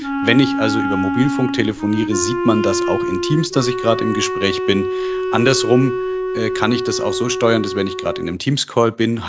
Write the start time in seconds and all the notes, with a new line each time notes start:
0.00 C#4
1.75 D#4
2.09 F4
3.49 F#4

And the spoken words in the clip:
Wenn ich also über Mobilfunk telefoniere, sieht man das auch in Teams, dass ich gerade im Gespräch bin. Andersrum äh, kann ich das auch so steuern, dass wenn ich gerade in einem Teams-Call bin,